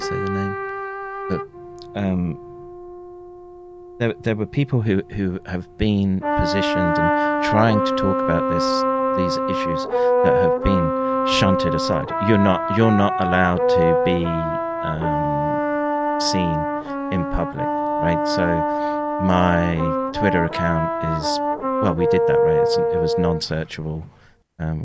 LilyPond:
\new Staff \with { instrumentName = "trombone" } { \time 4/4 \tempo 4 = 82 g'2 f'2~ | f'1~ | f'8 d'2 c'4.~ | c'4. b4 c'4.~ |
c'8 e'4 fis'4 b4 e'8~ | e'8 d'2~ d'8 cis'4 | d'2. c'8 d'8 | e'4 d'8 c'8 ais2 | }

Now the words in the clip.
say the name? But um, there there were people who who have been positioned and trying to talk about this these issues that have been shunted aside. You're not you're not allowed to be um, seen in public, right? So my Twitter account is well, we did that right. It's, it was non-searchable. Um,